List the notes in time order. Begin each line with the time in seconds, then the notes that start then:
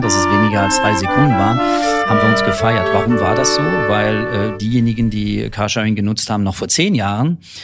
0.00 D4 F4 D5 A#5
0.49 C4 D#4 C5 A5
0.78 E4
1.02 B3 D4 D5 G5
1.29 C#4 E4 E5
1.53 D4 F4 F5
1.81 A4 D5
2.04 G3 A#4 E5
2.57 A3 A4 C#5
2.81 G4
3.07 D3 F#4 A4 D5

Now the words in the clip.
Dass es weniger als drei Sekunden waren, haben wir uns gefeiert. Warum war das so? Weil äh, diejenigen, die Carsharing genutzt haben, noch vor zehn Jahren,